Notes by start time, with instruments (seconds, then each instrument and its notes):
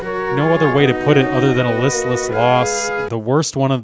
0.00 tuba F#3, cello F#4, flute A#4, trumpet C#5
0.37 cello F4, flute G#4
0.77 tuba B3, cello D#4, flute F#4, trumpet D#5
1.17 tuba C#4
1.53 tuba B3, cello F#4, flute B4
1.91 tuba A#3
2.31 tuba G#3, cello G#4, trumpet F5